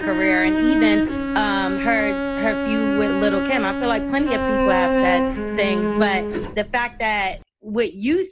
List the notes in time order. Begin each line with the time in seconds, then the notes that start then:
0.00 D#4
1.08 C#4
4.26 C4
5.35 G#3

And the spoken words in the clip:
career, and even um, her her feud with Little Kim. I feel like plenty of people have said things, but the fact that what you